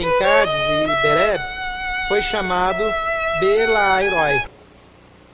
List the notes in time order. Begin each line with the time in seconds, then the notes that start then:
0.01 B4
0.23 C#5
0.44 D#5
0.85 E5
1.33 F#5
2.69 E5
3.56 F#5
4.00 G#5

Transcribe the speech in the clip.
em Cádiz e Bereb foi chamado Belairoi